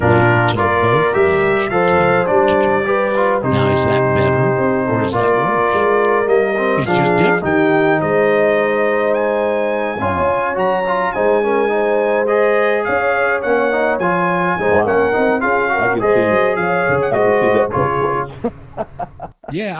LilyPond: <<
  \new Staff \with { instrumentName = "trumpet" } { \time 4/4 \tempo 4 = 105 ais'4 d''4 e''4 f''4 | d''2 c''2~ | c''4 d''2 dis''4 | f''4 g''4 dis''2 |
gis''2~ gis''8 ais''4 gis''8~ | gis''4. dis''4 f''4 fis''8~ | fis''8 gis''4. fis''4 f''4 | dis''4 f''8. fis''16 dis''4 cis''4 | }
  \new Staff \with { instrumentName = "horn" } { \time 4/4 f'4 ais'2 c''4~ | c''4 b'4 g'2~ | g'8 a'8 ais'2. | gis'4 g'4 c''2~ |
c''4. cis''2 c''8 | ais'8 c''2 cis''4.~ | cis''4. c''8 ais'4 gis'8 ais'8 | c''4 cis''4 c''4 gis'4 | }
  \new Staff \with { instrumentName = "trombone" } { \time 4/4 d'4 f'4 g'4 a'4 | d'4 g'8 f'8 dis'2~ | dis'4 f'2 ais8 c'8 | d'4 dis'2.~ |
dis'4. f'4 fis'8 f'8 dis'8 | cis'8 dis'4 gis'2 cis'8 | dis'8 f'4 dis'8 cis'8 dis'8 f'8 fis'8 | gis'2 fis'4 f'4 | }
  \new Staff \with { instrumentName = "tuba" } { \time 4/4 ais,4 ais4 g4 f4 | g2 c2 | c'4 ais4 gis4 g4 | f4 dis4 gis2~ |
gis4. cis'4 fis4 gis8~ | gis2~ gis8 cis'4 ais8~ | ais8 f4 gis8 ais8 c'8 cis'4 | gis8 fis8 f8 cis8 gis4 cis4 | }
>>